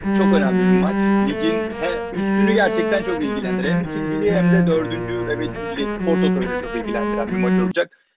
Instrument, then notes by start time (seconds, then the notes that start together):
cello
0.03 G3
0.44 F#3
0.86 G3
1.30 A3
1.70 A#3
2.16 G3
2.58 A3
3.00 A#3
3.21 G#3
3.42 F#3
3.66 F3
3.84 D#3
4.28 F3
4.73 A#2
5.54 A#3
5.78 G#3
5.99 F#3
6.45 B3
6.63 A#3
6.84 G#3
7.30 F#3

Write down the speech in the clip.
Çok önemli bir maç. Ligin he, üstünü gerçekten çok ilgilendiren hem ikinciliği hem de dördüncü ve beşinciliği Spor Toto'yu da çok ilgilendiren bir maç olacak.